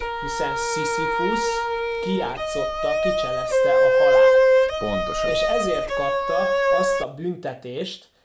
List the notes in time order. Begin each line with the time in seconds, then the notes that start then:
0.00 A#4
2.36 D#5
3.51 C5
4.69 D#5
5.88 C#5